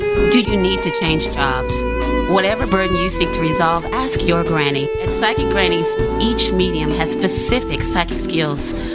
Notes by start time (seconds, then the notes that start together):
0.00 G#4
0.43 A#4
1.33 B4
2.67 C#5
3.12 B4
3.81 A4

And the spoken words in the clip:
Do you need to change jobs? Whatever burden you seek to resolve, ask your granny. At Psychic Grannies, each medium has specific psychic skills,